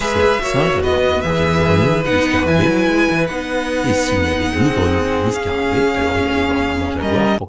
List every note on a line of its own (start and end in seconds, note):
0.00 0.38 G#3
0.00 0.40 G#4
0.00 0.41 B4
0.00 0.82 E5
0.41 0.82 A#3
0.41 1.23 F#4
0.41 0.82 C#5
0.82 1.23 B3
0.82 4.52 B4
0.82 1.21 D#5
1.21 2.05 E3
1.21 2.04 G#4
1.21 2.03 E5
2.04 2.45 B3
2.04 2.45 D#4
2.04 2.45 F#5
2.45 2.65 E3
2.45 3.28 E4
2.45 3.26 G#5
2.67 2.87 F#3
2.87 3.08 G#3
3.10 3.29 E3
3.26 4.53 B3
3.26 5.34 D#4
3.26 5.32 F#5
4.52 5.34 C4
4.52 6.98 G#4
5.34 6.98 C#4
5.34 7.38 C#4
5.34 6.98 F5
6.98 7.38 G3
6.98 7.38 A#4
6.98 7.38 D#5